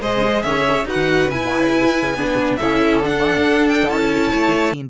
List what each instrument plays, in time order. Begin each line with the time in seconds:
0.00 cello G#3, viola G#4, violin C5 D#5
0.42 cello C#4, violin C#5 E5
0.85 cello D#4, viola F#4, violin B4 F#5
1.29 cello E4, viola E4, violin G#5
2.13 cello B3, viola D4
2.56 cello C#4, viola E4, violin A4 E5
3.02 viola D4, cello D4, violin F#5
3.68 violin G5
3.87 cello C#4, viola E4, violin A5
4.30 cello A3, violin C#5